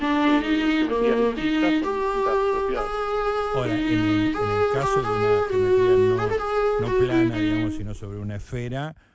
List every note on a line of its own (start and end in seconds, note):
0.00 0.42 D4
0.42 0.88 D#4
0.89 1.34 A#3
1.37 1.83 D#4
1.83 2.75 G4
2.75 3.65 G#4
3.65 4.33 D#4
4.34 4.79 G#4
4.81 5.04 G4
5.04 5.49 G#4
5.49 6.18 F#4
6.18 6.29 G#4
6.30 6.38 A4
6.38 6.84 G#4
6.86 7.09 F#4
7.10 7.32 E4
7.32 7.78 D#4